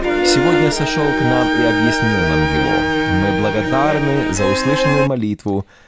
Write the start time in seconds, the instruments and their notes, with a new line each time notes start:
0.00 cello D4, viola F4, violin A#4 F5
0.73 viola D#4, cello D#4, violin G5
2.18 cello D#3
3.64 cello D#4
4.35 cello C4, violin C5 G#5